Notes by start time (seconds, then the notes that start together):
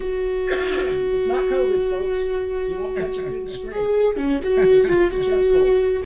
0.00 F#4
3.71 G#4
4.16 C#4
4.43 F#4
4.87 F4
5.10 F#4